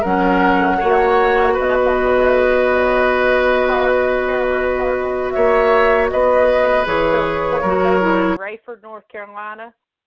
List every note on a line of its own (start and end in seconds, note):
0.00 0.80 F#3
0.00 0.80 C#4
0.00 0.76 A#4
0.00 1.55 F#5
0.79 1.58 A#3
0.79 6.86 F#4
0.79 1.53 C#5
1.53 5.35 B3
1.53 5.33 B4
1.53 5.30 D#5
5.30 6.11 A#3
5.30 6.10 C#5
5.30 6.06 E5
6.09 6.86 B3
6.09 7.61 B4
6.09 6.85 D#5
6.86 7.62 E3
6.86 7.62 G#4
6.86 8.37 C#5
7.61 8.37 F#3
7.61 8.00 F#4
7.61 8.37 A#4
8.00 8.37 E4